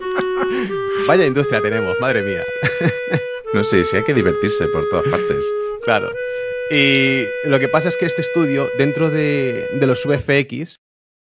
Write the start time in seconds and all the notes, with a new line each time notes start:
0.00 F#4
0.67 G4
1.38 G#4
1.69 A#4
2.06 B4
3.43 A4
4.11 G#4
5.79 A#4
6.13 B4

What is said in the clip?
Vaya industria tenemos, madre mía. no sé, sí hay que divertirse por todas partes. Claro. Y lo que pasa es que este estudio, dentro de, de los VFX,